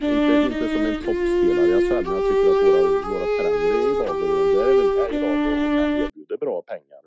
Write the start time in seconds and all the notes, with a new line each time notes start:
0.00 D4
0.50 D#4
1.04 F4
2.04 G4
3.03 G#4
4.07 G4
5.10 D4